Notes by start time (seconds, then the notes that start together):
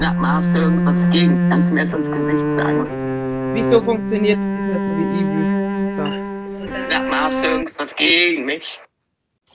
0.00 F3
1.92 D3
2.88 C3
3.81 G3
6.70 C4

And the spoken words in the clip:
Sag mal, hast du irgendwas gegen? Kannst du mir das ins Gesicht sagen? Wieso funktioniert das nicht so wie ich will? So. Ach so. Sag mal, hast du irgendwas gegen mich?